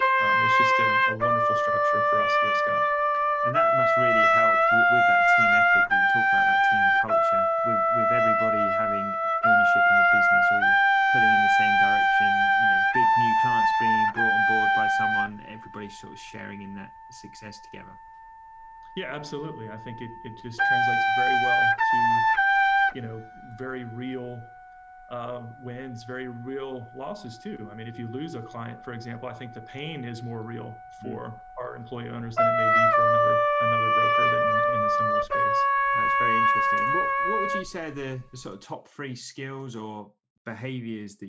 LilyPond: \new Staff \with { instrumentName = "trumpet" } { \time 4/4 \tempo 4 = 51 c''4 d''2 e''4 | f''4 g''4 e''2 | f''4 g''2 a''4 | g''4 a''2.~ |
a''4. g''4 a''8 g''8 fis''8~ | fis''1~ | fis''2.~ fis''8 e''8 | d''2 cis''2 | }